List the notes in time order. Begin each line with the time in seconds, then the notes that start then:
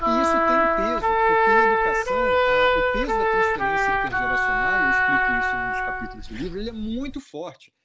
0.00 E4
1.01 A4
2.05 B4
3.07 A4
3.58 G4
4.11 F#4